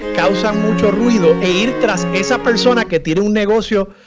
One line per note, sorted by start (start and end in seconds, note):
0.00 0.24 G#3
0.00 0.48 D#4
0.00 0.97 G#4
0.00 0.49 C5
0.26 0.48 F#3
0.48 0.95 F3
0.48 1.45 C#4
0.48 0.97 C#5
0.95 1.19 F#3
0.95 1.93 F#4
0.95 1.45 A#4
1.20 1.44 F3
1.46 1.91 D#3
1.46 1.92 D#4
1.46 1.94 C5
1.91 2.15 F3
1.91 2.88 C#4
1.91 2.65 G#4
1.91 2.38 C#5
2.18 2.42 C#3
2.38 2.92 F#3
2.38 2.86 A#4
2.66 2.90 F#4